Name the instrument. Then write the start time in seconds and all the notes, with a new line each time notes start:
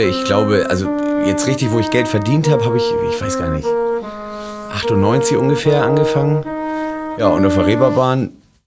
bassoon
0.00 C4
0.83 D4
1.60 D#4
2.42 A#3
3.19 C4
3.63 A#3
4.01 G#3
4.81 A#3
5.62 D#3
6.44 D#4
7.19 D4